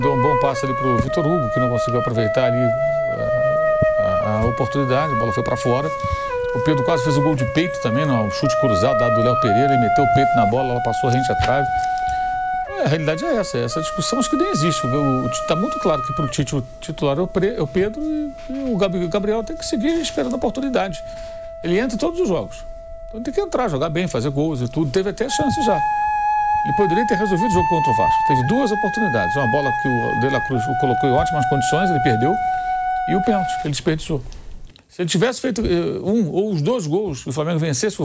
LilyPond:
\new Staff \with { instrumentName = "flute" } { \time 4/4 \tempo 4 = 57 b'8 cis''8 dis''4 e''4 dis''4 | cis''2 b'4 cis''4 | dis''4 f''4 fis''2 | cis''4 dis''2~ dis''8 e''8~ |
e''1~ | e''1 | gis''2 a''4 gis''4~ | gis''4 fis''2. | }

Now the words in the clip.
Deu um bom passe ali pro Vitor Hugo, que não conseguiu aproveitar ali a, a- a oportunidade, a bola foi para fora. O Pedro quase fez o gol de peito também, não, um chute cruzado lá do Léo Pereira, ele meteu o peito na bola, ela passou rente à trave. É, A realidade é essa, essa discussão acho que nem existe. Está muito claro que para o Tite o titular é o, Pre- é o Pedro e, e o o Gabriel tem que seguir esperando a oportunidade. Ele entra em todos os jogos. Então tem que entrar, jogar bem, fazer gols e tudo. Teve até chance já. Ele poderia ter resolvido o jogo contra o Vasco. Teve duas oportunidades. Uma bola que o De La Cruz colocou em ótimas condições, ele perdeu, e o pênalti, que ele desperdiçou. Se ele tivesse feito eh, um ou os dois gols e o Flamengo vencesse o